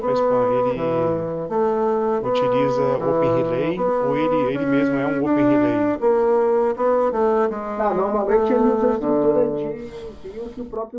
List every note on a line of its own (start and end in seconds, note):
0.00 0.75 B3
0.75 1.48 E3
1.48 2.22 A3
2.22 2.97 B3
2.98 3.73 E3
3.76 4.51 B3
4.53 5.23 C#4
5.23 5.98 D4
6.00 6.75 A#3
6.76 7.11 B3
7.11 7.49 A3
7.49 8.24 G#3
8.27 8.99 A3
8.99 9.74 D3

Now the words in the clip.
para spam, ele utiliza Open Relay ou ele, ele mesmo é um Open Relay? Não, normalmente ele usa a estrutura de envio que o próprio